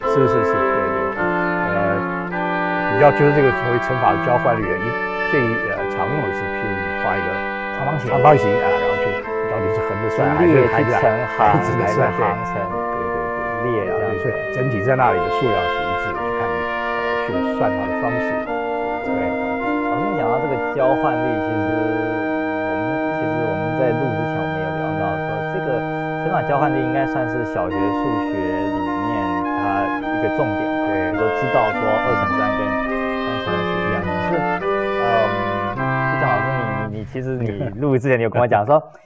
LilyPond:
<<
  \new Staff \with { instrumentName = "trumpet" } { \time 4/4 \tempo 4 = 52 a'2 b'4 cis''4 | d''4 b'2 e''4 | c''2. d''4 | dis''4 f''4 d''4 dis''4 |
f''2 g''2~ | g''1 | ais''4. gis''8 g''4 f''4 | dis''4 d''8 dis''16 f''16 d''4 c''4 | }
  \new Staff \with { instrumentName = "oboe" } { \time 4/4 e'4 f'4 g'2 | a'4 g'2 b'4 | a'2. ais'4~ | ais'4 c''4 ais'4. a'8 |
ais'1~ | ais'1~ | ais'2. c''8 d''8~ | d''8 c''4 b'16 a'16 b'4 g'4 | }
  \new Staff \with { instrumentName = "trombone" } { \time 4/4 c'4 d'8 cis'8 d'4 e'4 | d'2. b4 | e'2 f'2 | g'4 f'2 dis'4 |
d'8 dis'8 f'8 d'8 dis'2~ | dis'1 | f'8 dis'8 f'4 dis'4. d'8 | dis'8 g'8 gis'8 d'8 g'8 f'8 e'4 | }
  \new Staff \with { instrumentName = "tuba" } { \time 4/4 a8 g8 f4. g8 fis8 e8 | fis4 g2 gis4 | a2 f4 ais4 | a8 g8 a4 ais4 c'4 |
ais8 c'8 d'8 ais8 dis'2 | dis2. dis'4 | d'2 dis'4 a8 b8 | c'4 f4 g4 c4 | }
>>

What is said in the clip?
是是是，对对，呃，比较就是这个所谓乘法的交换律，一最呃常用的是，譬如你画一个。长方形，长方形啊，然后去到底是横着算还是还是横直的算？行乘对对对，列这样对，所以整体在那里的数量是一致的，去看你呃去算它的方式啊是怎么样的方法。老师，你讲到这个交换率，其实我们其实我们在录之前我们有聊到说，这个乘法交换率应该算是小学数学里面它一个重点吧？对，比如说知道说二乘三跟三乘二是一样，可是嗯。就像老师你，你你你，其实你 录之前你有跟我讲说，